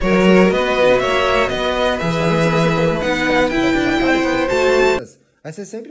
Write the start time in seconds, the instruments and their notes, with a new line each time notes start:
0.00 cello F#3, viola F#4, violin A#4 C#5
0.50 cello B3, violin B4 D#5
0.98 cello A#3, violin C#5 E5
1.48 cello B3, violin B4 D#5
1.98 cello E3, viola G#4, violin E5
3.01 cello B3, viola D#4, violin F#5
3.48 cello E4, viola E4, violin G5
3.73 cello D4
4.00 cello C4, violin C5
4.23 cello B3
4.47 cello A3, viola F#4, violin A5